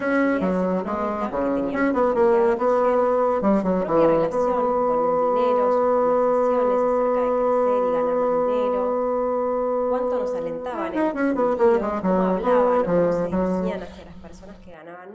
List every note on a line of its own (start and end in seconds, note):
0.00 0.40 C#4
0.40 0.83 F#3
0.86 1.28 G#3
1.31 1.73 C#3
1.73 1.93 C#4
1.93 2.14 B3
2.14 2.57 A#3
2.58 3.41 B3
3.41 3.63 G3
3.63 3.84 F#3
3.86 4.29 E3
4.30 10.71 B3
10.71 10.93 E4
10.94 11.14 D#4
11.14 11.35 C#4
11.35 11.56 B3
11.58 11.79 A#3
11.80 12.02 G#3
12.02 12.41 F#3
12.41 12.84 B3
12.86 13.28 F3
13.31 13.73 F#3